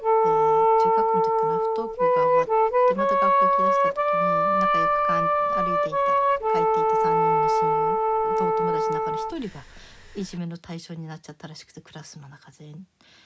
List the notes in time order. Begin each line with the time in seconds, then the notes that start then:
0.00 A4
1.96 B4
2.46 A4
2.70 B4
2.94 C#5
3.95 D5
5.89 C#5
6.40 A4